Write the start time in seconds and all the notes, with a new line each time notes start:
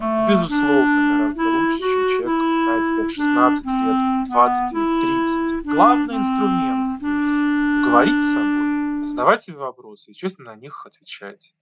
0.00 A3
0.48 D4
1.35 E4
1.78 F#4
2.23 E4
3.15 D4
3.63 C4
4.27 B3
4.71 E4
5.64 D4
6.09 C4
7.00 D4